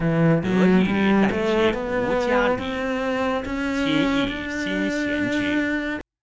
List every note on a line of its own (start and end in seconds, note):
0.00 0.42 E3
0.43 0.86 F#3
0.86 1.29 G3
1.31 1.73 A3
1.73 2.58 B3
2.58 3.44 C4
3.45 4.27 C#4
4.27 5.99 D4